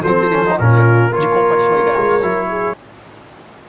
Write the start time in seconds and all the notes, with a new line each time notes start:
0.00 F3 C4 A4 C5
0.31 C#4
0.46 D#4
0.57 A#2 C#4 F4 A#4
1.10 A#3 F4 A#4 C#5
1.96 G#3
2.22 F#3 E4
2.49 G#4